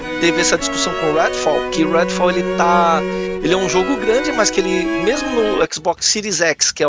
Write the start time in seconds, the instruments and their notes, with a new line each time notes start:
0.00 cello B3, viola D#4, violin B4 F#5
0.56 cello A#3, viola C#4, violin C#5 E5
0.87 viola F#4
1.13 cello B3, violin D#5
1.44 violin B4
1.70 cello F#3, violin C#5
2.26 violin A#4
3.40 cello B3, violin B4 D#5
3.71 cello C#4, violin E5
3.96 cello D#4, violin F#5
4.53 cello E4, viola E4, violin G#5
4.83 violin C#5
5.09 cello C4, viola D#4, violin D#5